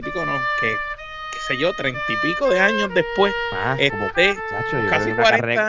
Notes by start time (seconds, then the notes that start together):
0.02 D5
0.97 D#5
1.93 D5
2.44 C5
2.89 A#4
3.88 A4
4.14 G4
4.34 A4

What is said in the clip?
y pico no, que qué sé yo, treinta y pico de años después. Más, como, casi 40